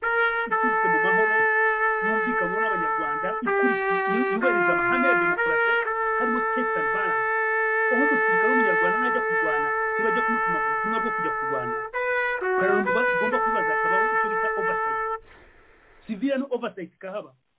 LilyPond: \new Staff \with { instrumentName = "trumpet" } { \time 4/4 \tempo 4 = 126 ais'4 a'2.~ | a'2.~ a'16 g'8.~ | g'4~ g'16 f'2 ais'8.~ | ais'16 a'2.~ a'8.~ |
a'1~ | a'1~ | a'4 b'4 fis'4 b'4 | a'1 | }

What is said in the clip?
iturutse mu mahoro yumvikanwa n'abanyarwanda yubahiriza amahame ya demokarasi harimo checks and balance aho umusirikare w'umunyarwanda najya kurwana niba ajya kumutuma mu butumwa bwo kujya kurwana. Pararume igomba kubibaza hakabaho icyo bita oversight. Civilian oversight ikahaba